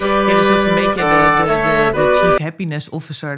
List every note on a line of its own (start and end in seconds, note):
0.00 0.97 G3
0.00 0.97 G4
0.00 0.96 B4
0.00 0.96 D5
0.96 1.47 D3
0.96 1.93 A4
0.96 1.45 D5
0.96 1.44 F#5
1.45 1.92 A3
1.45 1.92 C#5
1.45 1.94 E5
1.92 2.38 B3
1.92 2.17 F#4
1.92 2.38 B4
1.92 2.38 D5
2.18 2.38 G4